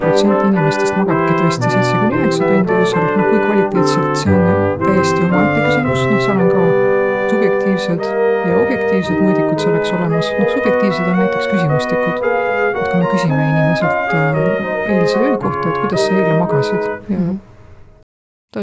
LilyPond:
<<
  \new Staff \with { instrumentName = "trumpet" } { \time 4/4 \tempo 4 = 113 g'8 a'8 b'4 c''4 d''4 | c''8 e''8 d''8 c''8 b'4 a'4 | g'4 c''4 f''4 e''4 | d''2. dis''4~ |
dis''2 b'4 dis''4~ | dis''8 e''8 fis''4 dis''4 f''4 | fis''8 ais''8 gis''4 f''4 dis''4~ | dis''4 cis''4 dis''4 b'4 | }
  \new Staff \with { instrumentName = "horn" } { \time 4/4 d'4 g'2 fis'4 | g'4 a'4. g'4 fis'8 | d'4 g'4 d''4 g'4~ | g'2. ais'4~ |
ais'4 g'4 gis'4 b'4~ | b'4 cis''4 b'2 | cis''4 dis''4. cis''4 c''16 ais'16 | c''4 gis'4 ais'4 gis'4 | }
  \new Staff \with { instrumentName = "trombone" } { \time 4/4 b8 c'8 d'4 e'4 d'4 | c'8 b8 a8 d'4. c'4 | b4 c'4. b8 c'4 | b2. ais4~ |
ais4 dis'2 gis'4 | fis'2. gis'4 | fis'8 f'8 dis'4 f'8 gis'8 ais'8 dis'8 | gis'8 fis'8 f'4 dis'2 | }
  \new Staff \with { instrumentName = "tuba" } { \time 4/4 g2 e4 b,4 | e4 fis4 g4 d4 | g,4 e4 d4 c4 | g1~ |
g4 dis4 gis4. ais8 | b4 ais4 b4 ais8 gis8 | ais4 c'4 cis'4 fis4 | gis4 cis4 g4 gis4 | }
>>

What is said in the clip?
protsenti inimestest magabki tõesti seitse kuni üheksa tundi öösel, noh kui kvaliteetselt, see on täiesti omaette küsimus, noh seal on ka subjektiivsed ja objektiivsed mõõdikud selleks olemas, noh subjektiivsed on näiteks küsimustikud. et kui me küsime inimeselt äh, eilse öö kohta, et kuidas sa eile magasid ja mm -hmm. ta